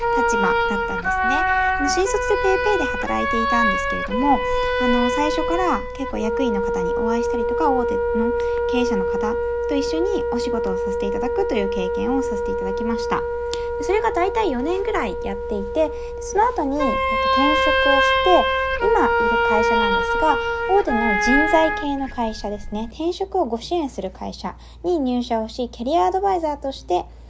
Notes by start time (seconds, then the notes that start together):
0.00 A#4
1.03 F#4
2.04 B4
3.06 C#5
4.10 B4
6.12 A#4
16.78 C5
18.80 A#4
20.87 G#4